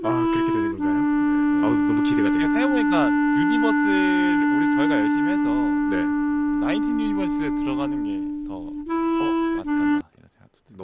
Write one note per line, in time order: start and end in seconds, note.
0.00 0.74 E4
0.75 8.86 D4
8.86 9.60 E4
9.63 10.00 D4